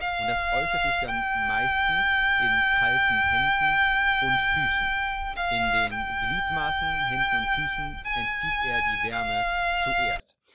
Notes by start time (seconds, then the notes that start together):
0.00 F5
1.07 G5
5.36 F5
5.90 G5
8.04 G#5
9.11 F5